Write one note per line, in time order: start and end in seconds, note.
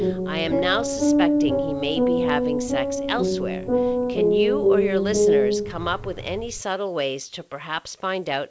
0.00 0.49 F#3
0.50 0.98 C#4
0.98 1.47 D4
1.48 1.96 C#4
1.96 2.69 B3
2.69 3.17 C#4
3.17 3.66 F#3
3.67 4.15 B3
4.15 4.61 G#3
4.61 5.10 G3
5.13 5.62 G#3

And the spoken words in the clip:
I am now suspecting he may be having sex elsewhere. Can you or your listeners come up with any subtle ways to perhaps find out